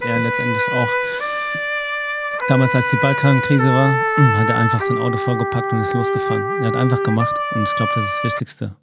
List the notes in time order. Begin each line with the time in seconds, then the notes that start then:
0.00 B4
1.19 D5
2.40 B4
3.58 A4
4.80 G4
7.18 D5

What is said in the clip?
er letztendlich auch damals, als die Balkankrise war, hat er einfach sein Auto vollgepackt und ist losgefahren. Er hat einfach gemacht und ich glaube, das ist das Wichtigste.